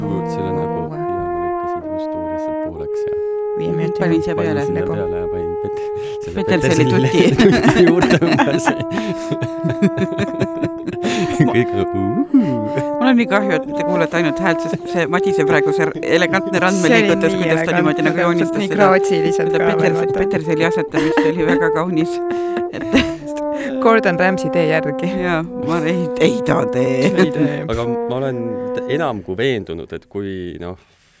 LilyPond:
\new Staff \with { instrumentName = "horn" } { \time 4/4 \tempo 4 = 66 ais4 f'4 dis'4 gis'4~ | gis'2. a'4 | fis'4 e'2. | f'4. d'4 c'8 d'8 e'8~ |
e'16 f'16 g'4 e'2 f'8 | e'8 g'2 a'8 ais'8 a'8 | f'4 e'8 d'8 c'2 | b2~ b8 ais8 b4 | }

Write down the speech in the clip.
on nagu, jaa, ma lõikasin juustu lihtsalt pooleks ja viie minuti panin siia panin peale. sinna Lego. peale ja panin pet-, selle Peterseli tuti. tuti juurde umbes. kõik nagu uh. mul on nii kahju, et te kuulete ainult häält, sest see Madise praegu see elegantne randmeliigutus, kuidas ta niimoodi nagu joonistas nii graatsiliselt ka veel, Peter, vaata. Peterseli asetamist oli väga kaunis. et Gordon Ramsay tee järgi. jaa, ma ei, ei ta tee. aga ma olen enam kui veendunud, et kui noh,